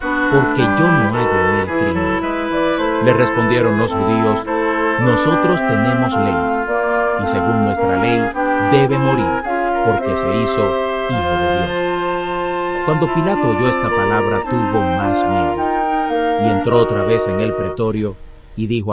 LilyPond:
<<
  \new Staff \with { instrumentName = "flute" } { \time 4/4 \tempo 4 = 108 b'1 | e''8 d''8 c''4 b'4 a'4 | c''4 d''4 e''4 f''4 | d''4 f''2 g''4 |
gis''4 f''4 e''2 | f''4 a''2.~ | a''4 ais''4 a''8 g''8 f''4 | g''4 f''4 dis''2 | }
  \new Staff \with { instrumentName = "oboe" } { \time 4/4 fis'4 g'4 a'4 gis'8 a'8 | b'4. a'4 gis'8 e'4 | a'4. g'4. f'4~ | f'2 ais'8 gis'8 g'4 |
c''8 ais'8 gis'8 ais'8 c''2~ | c''1 | d''2 c''4. ais'8~ | ais'1 | }
  \new Staff \with { instrumentName = "clarinet" } { \time 4/4 d'4. e'8 fis'4 e'4~ | e'2. c'4 | e'4 d'4 c'2 | ais4 c'4 cis'4 d'4 |
e'4 f'4 g'2 | f'1~ | f'2 dis'4 f'4~ | f'8 dis'4 d'8 fis'2 | }
  \new Staff \with { instrumentName = "bassoon" } { \time 4/4 b8 a8 g4 dis4 e8 fis8 | gis8 e8 a4 e4 a,4 | a4 b4 c'4 a4 | ais4 a4 ais4 b4 |
c'4 cis'4 c'2 | f2. f'8 e'8 | d'8 c'8 ais4 c'4 d'4 | dis'4 ais4 dis2 | }
>>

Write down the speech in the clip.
porque yo no hallo en él crimen. Le respondieron los judíos, Nosotros tenemos ley, y según nuestra ley debe morir, porque se hizo hijo de Dios. Cuando Pilato oyó esta palabra tuvo más miedo, y entró otra vez en el pretorio, y dijo